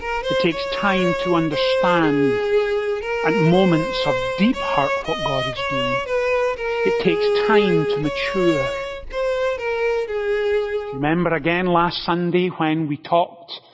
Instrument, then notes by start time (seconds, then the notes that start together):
violin
0.00 A#4
0.22 C5
0.51 C#5
1.50 C5
2.01 G#4
3.01 A#4
3.51 C5
4.53 C#5
5.04 D#5
5.55 C#5
6.05 B4
6.56 A#4
7.03 G#4
8.03 C#5
9.11 C5
9.58 A#4
10.07 G#4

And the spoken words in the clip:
It takes time to understand at moments of deep hurt what God is doing. It takes time to mature. Do you remember again last Sunday when we talked